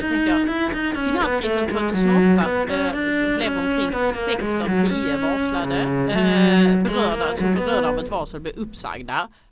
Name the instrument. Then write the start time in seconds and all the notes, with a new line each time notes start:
cello
0.00 D#4
0.47 E4
0.73 D#4
0.95 C#4
1.23 B3
1.43 A3
1.70 G#3
1.93 F#3
2.43 B3
2.69 C#4
2.93 D4
3.43 C#4
3.92 B3
4.14 A#3
4.41 G#3
4.67 F#3
4.89 C#4
5.62 C#3
6.12 F#3
6.87 G#3
7.12 A#3
7.39 F#3
7.57 B3